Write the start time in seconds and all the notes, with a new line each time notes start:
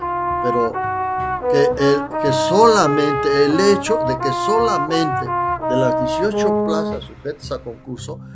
0.00 F4
0.74 F#4
1.40 B3
1.76 C#4
2.11 D#4
2.84 G#4
3.50 C#4
3.85 D#4
4.19 F4
4.90 F#4
5.25 F4
5.60 D#4
6.29 G#3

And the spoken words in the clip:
pero que, el, que solamente el hecho de que solamente de las 18 plazas sujetas a concurso,